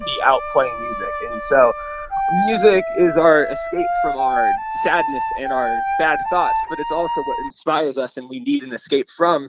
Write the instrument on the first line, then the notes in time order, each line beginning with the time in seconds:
flute
0.00 D5
2.09 G5
2.51 F5
2.73 E5
3.74 F5
4.17 G5
4.56 A5
5.43 G5
6.24 A5
6.66 A#5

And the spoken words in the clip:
be out playing music. And so, music is our escape from our sadness and our bad thoughts, but it's also what inspires us and we need an escape from.